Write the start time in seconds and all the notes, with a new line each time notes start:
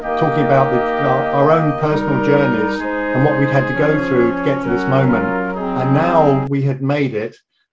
0.00 D#3 A#3 G4 D#5
1.85 G3 D#4 A#4
2.77 G#3 G#4 C5
3.71 F3 C#4 C#5
4.63 F#3 F#4 A#4
5.07 F4
5.53 C4 D#4 G#4